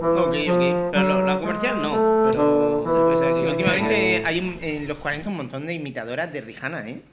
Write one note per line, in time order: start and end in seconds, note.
0.00 0.46 E3
0.46 0.93 F3
0.94 1.41 F#3
1.43 1.90 G#3
1.90 2.35 A3
2.35 2.82 D3
2.83 3.77 E3
3.77 4.24 A2